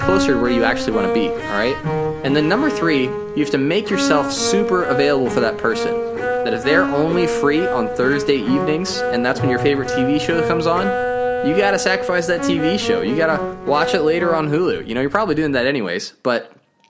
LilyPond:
\new Staff \with { instrumentName = "double bass" } { \time 4/4 \tempo 4 = 131 cis'4 c'4 ais4 dis'4 | dis4 gis2.~ | gis8 cis'4 ais4 b4 gis8~ | gis8 ais4 b4 cis'4 ais8~ |
ais8 b4 gis4 fis4 b8~ | b8 b,4 b4 ais4 b8~ | b2. cis'8 b8 | ais8 gis8 fis4 b4 fis4 | }